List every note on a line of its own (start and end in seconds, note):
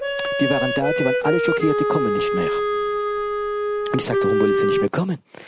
0.00 0.82 C#5
0.82 1.23 B4
1.23 1.59 A#4
1.59 4.05 G#4
4.10 4.88 G4